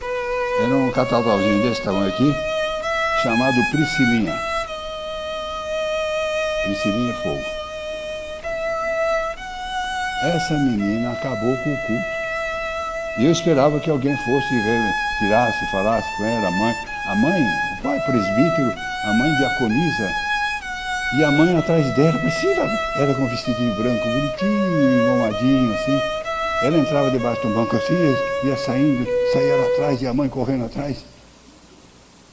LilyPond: \new Staff \with { instrumentName = "violin" } { \time 4/4 \tempo 4 = 64 b'4 cis''4 dis''4 e''8 gis''8 | fis''8 e''8 dis''2.~ | dis''4 e''4 fis''4. e''8~ | e''2. gis''4~ |
gis''4 a''4 gis''4 e''4 | fis''4 gis''4 fis''4 e''4~ | e''4 dis''4 cis''4 dis''4 | e''8 dis''8 cis''2 b'4 | }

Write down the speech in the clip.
era um catalauzinho desse tamanho aqui, chamado Priscilinha. Priscilinha é fogo. Essa menina acabou com o culto. E eu esperava que alguém fosse, tirasse, falasse com ela, a mãe. A mãe, o pai presbítero, a mãe diaconisa, e a mãe atrás dela, Priscila, era com um vestidinho branco, bonitinho, engomadinho, assim. Ela entrava debaixo de um banco assim, ia saindo, saía lá atrás e a mãe correndo atrás.